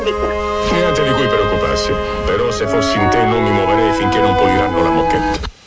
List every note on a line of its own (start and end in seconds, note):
0.00 2.61 G#3
0.00 2.96 G#4
0.00 2.59 C5
0.00 2.62 D#5
2.59 2.94 C#4
2.59 3.28 C#5
2.59 2.95 E5
2.94 3.28 D#4
2.94 3.67 F#4
2.94 3.29 F#5
3.28 3.97 E4
3.28 5.37 B4
3.28 3.98 G#5
3.67 4.35 E4
3.99 4.69 B3
3.99 4.67 F#5
4.35 4.70 D#4
4.67 5.37 E3
4.67 5.04 E4
4.67 5.36 G#5
5.04 5.37 D#4